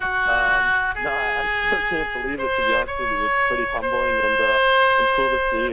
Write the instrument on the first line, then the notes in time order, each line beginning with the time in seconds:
oboe
0.00 F#4
0.94 G#4
2.38 C5
2.86 C#5
3.81 C5